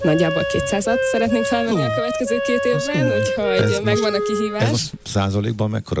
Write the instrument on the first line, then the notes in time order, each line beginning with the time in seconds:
clarinet
0.00 C#5
0.84 C5
1.27 C#5
1.73 D#5
2.24 C#5
2.97 C5
3.40 A#4
3.82 G#4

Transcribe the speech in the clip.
nagyjából 200-at szeretnénk felvenni uh, a következő két évben, úgyhogy megvan a kihívás. Ez most százalékban mekkora